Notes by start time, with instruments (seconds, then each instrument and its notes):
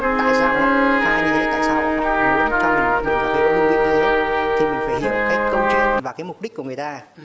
0.00 bassoon C4, clarinet D#4, oboe G#4, flute C5
0.52 bassoon C#4
1.00 bassoon D#4, flute A#4
2.03 oboe G4
2.50 oboe F4
3.03 bassoon D#3, oboe G4
5.00 bassoon G#3, oboe G#4, flute C5
5.52 oboe G4